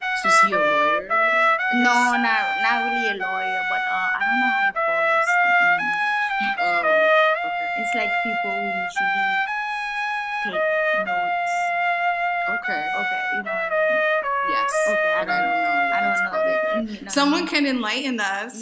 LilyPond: \new Staff \with { instrumentName = "trumpet" } { \time 4/4 \tempo 4 = 114 fis''8 e''8 d''4 e''4 fis''4 | g''2 fis''2 | g''4 e''4 f''4 gis''4 | g''8 f''8 dis''4 f''2~ |
f''4 g''4 gis''2 | dis''4 f''2. | fis''4. e''8 dis''4 cis''4 | dis''4 f''2 dis''4 | }